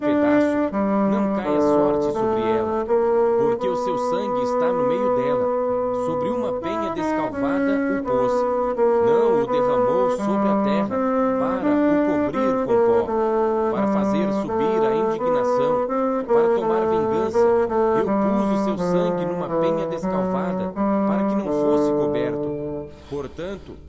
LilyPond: \new Staff \with { instrumentName = "bassoon" } { \time 4/4 \tempo 4 = 84 d'4 g4 d4 a4 | ais4 b2.~ | b4~ b16 e'8 dis'8 cis'4 b8.~ | b16 ais4 b4 g4 c'8.~ |
c'16 d'4 c'8 ais8 a4 g8.~ | g16 a4 b4 c'8 ais8 a8.~ | a16 ais8 a8 g4 f4 e8. | fis4 g4 d2 | }